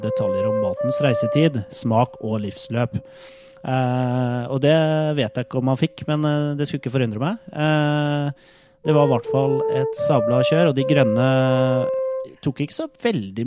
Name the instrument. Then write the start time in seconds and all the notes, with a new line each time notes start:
horn
0.00 C5
0.76 D5
1.51 C5
8.84 A#4
9.24 A4
9.96 D5
10.78 C5